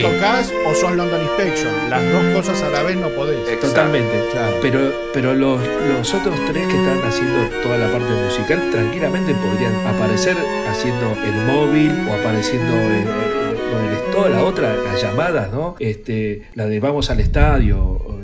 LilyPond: <<
  \new Staff \with { instrumentName = "violin" } { \time 4/4 \tempo 4 = 124 f''4 c''4 d''4 g''4 | f''4 dis''4 d''2~ | d''2.~ d''8 dis''8 | f''8 fis''8 gis''8 ais''4 gis''4 fis''8~ |
fis''8 gis''2 ais''4.~ | ais''8 a''2~ a''8 gis''4 | fis''2 gis''4 e''4 | dis''4 cis''4 dis''2 | }
  \new Staff \with { instrumentName = "violin" } { \time 4/4 a'8 ais'8 c''4 ais'2 | a'4 c''4 ais'2~ | ais'2.~ ais'8 gis'8~ | gis'8 ais'8 b'8 cis''4. b'8 ais'8~ |
ais'8 dis''4 cis''2~ cis''8~ | cis''1~ | cis''4 b'2 gis'4 | fis'8 b'4 ais'8 b'2 | }
  \new Staff \with { instrumentName = "viola" } { \time 4/4 c'4 f'2 dis'8 d'8 | c'4 f'2.~ | f'2.~ f'8 dis'8~ | dis'8 cis'4 fis'4 f'4 fis'8~ |
fis'4. f'4 fis'4.~ | fis'2. e'4~ | e'4 dis'4 e'4 b8 cis'8 | dis'8 e'8 fis'2. | }
  \new Staff \with { instrumentName = "cello" } { \time 4/4 f8 g8 a4 ais4 dis4 | f4 g8 a8 ais2~ | ais2.~ ais8 b8~ | b8 ais8 gis8 fis4 cis'4 dis'8 |
cis'8 b4 cis'4 fis4.~ | fis4. gis8 a8 b8 cis'8 b8 | a8 fis8 b4 e8 fis8 gis8 ais8 | b4 fis4 b2 | }
>>